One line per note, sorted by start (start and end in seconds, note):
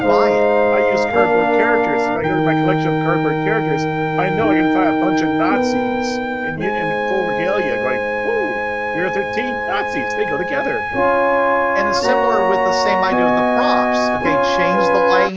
0.00 1.10 G#3
0.00 1.12 D#4
0.00 1.10 C5
0.00 2.18 F5
1.10 2.19 A#3
1.10 2.20 D4
1.10 6.56 A#4
2.20 4.39 D#3
2.20 10.92 D#4
2.20 6.59 G5
4.40 5.49 D#4
5.49 6.56 B3
6.56 10.92 G#3
6.56 10.92 C5
6.56 12.02 G#5
10.92 12.01 C#4
10.92 12.03 F4
10.92 13.10 C#5
12.01 13.10 A#3
12.01 14.21 F#4
12.01 13.11 A#5
13.10 14.19 B3
13.10 14.19 D#5
13.10 15.29 G#5
14.22 15.29 C#4
14.22 15.29 F4
14.22 14.73 C#5
14.73 15.27 B4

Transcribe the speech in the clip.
buy-in. I use cardboard characters. If I go to my collection of cardboard characters, I know I can find a bunch of Nazis in in full regalia going, "Ooh, Bureau 13 Nazis. They go together." And it's similar with the same idea with the props. Okay, change the lighting